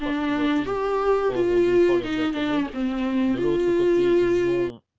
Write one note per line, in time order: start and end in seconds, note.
0.00 0.66 D4
0.66 1.33 G4
1.35 2.02 F4
2.03 2.33 D#4
2.33 2.67 D4
2.73 3.37 C4
3.37 4.70 F4